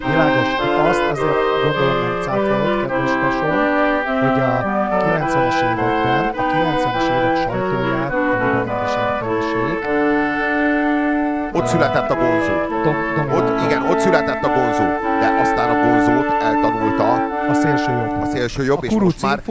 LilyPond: <<
  \new Staff \with { instrumentName = "flute" } { \time 4/4 \tempo 4 = 104 g''4 f''4 dis''4 d''4~ | d''4 c''4 d''4 e''4 | d''4 g''4 fis''4 g''8 fis''8 | g''4 cis''4 b'4 d''4 |
cis''4 fis''2. | e''4. d''8 cis''4 a'4 | e''4 fis''4 g''4 fis''4 | a''4. g''8 fis''2 | }
  \new Staff \with { instrumentName = "oboe" } { \time 4/4 c''4. b'8 c''2 | b'4 g'2.~ | g'8 a'8 b'4 c''4 b'4~ | b'4 ais'4 fis'4 b'4 |
a'1 | b'4 gis'4 a'4 e'4 | a'1~ | a'1 | }
  \new Staff \with { instrumentName = "clarinet" } { \time 4/4 dis'4 f'4 g'4 gis'4 | g'8 f'8 e'4 d'4 c'4 | b4 e'2 dis'4 | e'4 fis'8 e'8 d'8 cis'8 b4 |
e'4 d'2. | b4 e'2 cis'4~ | cis'4 d'4 e'4 d'4~ | d'4 e'4 d'2 | }
  \new Staff \with { instrumentName = "bassoon" } { \time 4/4 c4 d4 dis4 f4 | g4 c4 b4 c'4 | g8 fis8 e4 a4 b4 | e4 fis4 b8 a8 gis4 |
a4 d4 d'2 | gis4 e4 a4 a,4 | a4 d'4 cis'4 d'4~ | d'4 cis'4 d'2 | }
>>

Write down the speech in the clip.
Világos, de azt azért gondolom nem cáfolod, kedves tesóm, hogy a 90-es években, a 90-es évek sajtóját a liberális értelmiség ott született a gonzó. Dom, ott, igen, ott született a gonzó, de aztán a gonzót eltanulta a szélső jobb. A szélső jobb, a és most már...